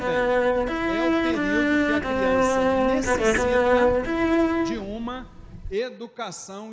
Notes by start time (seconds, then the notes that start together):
0.00 B3
0.67 E4
1.34 D4
2.03 C4
3.05 B3
3.18 A3
3.37 B3
4.05 E4